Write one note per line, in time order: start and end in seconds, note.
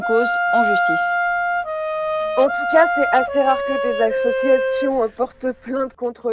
0.00 1.64 F5
1.64 2.46 D#5
2.46 3.27 F5
3.27 4.08 C#5
4.08 4.90 C5